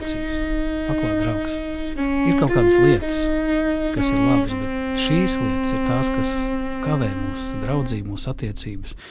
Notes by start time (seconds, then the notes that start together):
0.00 D#4
1.95 C#4
2.48 F4
3.01 D#4
3.97 C#4
4.47 C4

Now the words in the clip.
acīs, paklau draugs. Ir kaut kādas lietas, kas ir labas, bet šīs lietas ir tās, kas kavē mūsu draudzību, mūsu attiecības.